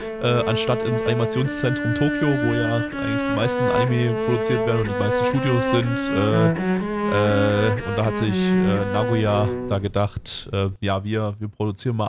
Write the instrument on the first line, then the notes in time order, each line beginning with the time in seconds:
cello
0.00 A3
1.45 D4
2.92 C#4
3.39 B3
3.88 A3
4.86 B3
5.34 C4
5.83 C#4
6.31 E3
6.58 F#3
6.80 G#3
7.28 C#4
7.53 B3
7.79 A#3
8.05 G#3
8.27 F#3
8.77 B3
9.27 B2